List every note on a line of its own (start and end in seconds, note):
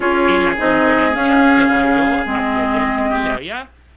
0.00 0.56 C#4
0.00 0.56 F4
0.00 3.10 G#4
0.00 0.54 C#5
0.57 1.15 C4
0.57 1.11 D#4
0.57 1.14 D#5
1.11 2.25 C#4
1.11 1.68 C#4
1.11 2.27 F5
1.68 2.25 C#3
2.25 3.37 G#3
2.25 3.37 C4
2.25 3.37 D#5
3.10 3.37 G4